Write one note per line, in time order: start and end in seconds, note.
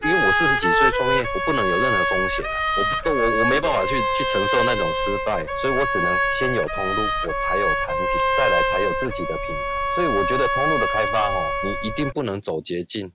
0.02 0.61 G#4
0.61 0.91 A4
0.92 1.22 B4
1.23 2.42 C#5
2.42 3.02 D#5
3.03 3.62 C#5
3.62 5.44 C5
5.47 6.67 C#5
6.67 7.27 D#5
7.27 7.87 C#5
7.87 9.08 C5
9.09 12.12 C#5